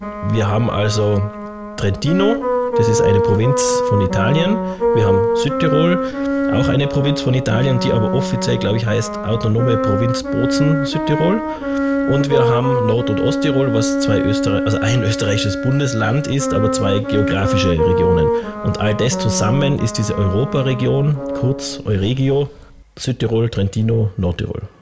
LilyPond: \new Staff \with { instrumentName = "bassoon" } { \time 4/4 \tempo 4 = 88 gis2. cis'8 b8 | ais4 b4 fis4 ais4 | c'4 cis'4 cis4 fis4~ | fis4 gis4 c'4 cis'4 |
dis'4 cis'4 ais8 b8 cis'4~ | cis'1 | c'4 cis'8 c'8 ais4 gis4 | fis4 gis2 cis4 | }